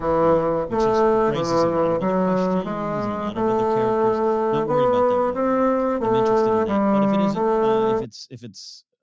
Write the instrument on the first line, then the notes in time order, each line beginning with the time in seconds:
bassoon
0.00 E3
0.70 A3
1.33 E3
2.00 F#3
2.64 G#3
3.35 A3
4.67 B3
5.34 C4
6.00 A3
6.67 G3
7.34 A3